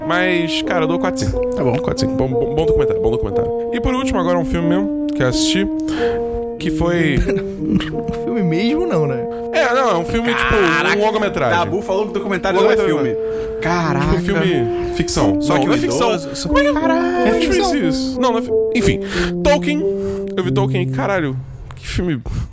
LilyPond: \new Staff \with { instrumentName = "tuba" } { \time 4/4 \tempo 4 = 91 dis'4 c'4 b4 c'8 ais8 | a4 ais4 c'4 d'4 | dis'4 ais4 dis8 f8 g8 dis8 | ais1~ |
ais2. a4~ | a4 f4 f'4 d'4 | cis'4 d'8 c'8 b4 c'8 b8 | a8 g8 f4 g4 c4 | }